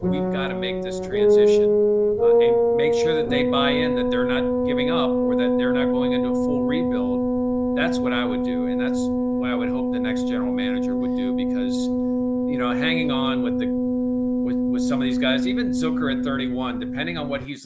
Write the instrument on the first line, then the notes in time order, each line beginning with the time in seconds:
tuba
0.01 F#3
1.11 G#3
2.17 A#3
3.27 B3